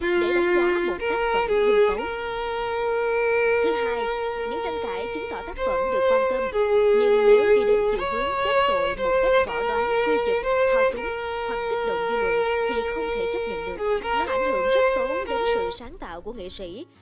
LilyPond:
\new Staff \with { instrumentName = "violin" } { \time 4/4 \tempo 4 = 122 f'2 ais'4 gis'4 | ais'1~ | ais'2.~ ais'16 c''8.~ | c''4~ c''16 gis'2~ gis'8.~ |
gis'16 cis''2 c''4 ais'8.~ | ais'4~ ais'16 c''4 ais'4.~ ais'16~ | ais'1 | gis'8 ais'8 c''2 ais'4 | }